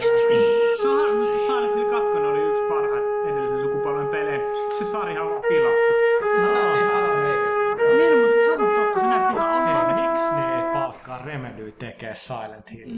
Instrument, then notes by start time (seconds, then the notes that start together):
trombone
0.00 A#4
0.78 G#4
5.42 A#4
6.21 G#4
7.77 A#4
8.58 G#4
8.95 F#4
9.35 E4